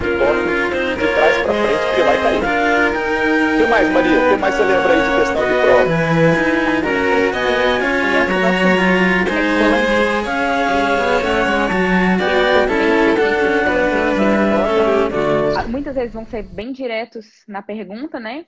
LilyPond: <<
  \new Staff \with { instrumentName = "clarinet" } { \time 4/4 \tempo 4 = 123 ais'4. c''8 cis''4 dis''4~ | dis''4 f''4 g''2~ | g''4 fis''2 dis''4 | gis''2 ais''4 gis''4~ |
gis''4 ais''2 gis''4~ | gis''4 f''2 fis''4 | a''4 g''4 a''4 fis''4~ | fis''4 e''2 d''4 | }
  \new Staff \with { instrumentName = "violin" } { \time 4/4 f'2 ais'4 c''4~ | c''4 ais'2. | b'4 cis''2 b'4~ | b'2 ais'4 dis''4 |
cis''2. c''4~ | c''4 cis''2.~ | cis''4 d''4 a'2 | b'2 a'8 g'8 fis'4 | }
  \new Staff \with { instrumentName = "cello" } { \time 4/4 cis'8 dis'8 f'8 dis'8 f'4 gis'4~ | gis'4 f'4 dis'2~ | dis'4 cis'2 fis'4 | e'2 fis'2 |
f'4 fis'4 f'4 dis'4 | gis'2. cis'4 | fis'2 e'4 d'4~ | d'2 cis'4 a4 | }
  \new Staff \with { instrumentName = "cello" } { \time 4/4 ais8 c'8 cis'8 c'8 ais4 gis8 ais8 | c'4 d'4 dis'2 | b4 ais2 b4 | e4 dis'4 cis'4 b4 |
cis'4 fis2 gis4~ | gis4 cis'4. b8 a8 gis8 | fis4 b4 cis'4 d'8 cis'8 | b8 a8 g4 a4 d4 | }
>>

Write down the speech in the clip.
de Tóquio de trás para frente, porque vai cair. Que mais, Maria? O que mais você lembra aí de questão de prova? Tá, outra coisa que o IANSP gosta muito é colangite. E tem umas coisas bem específicas de colangite que eles gostam. Muitas vezes vão ser bem diretos na pergunta, né?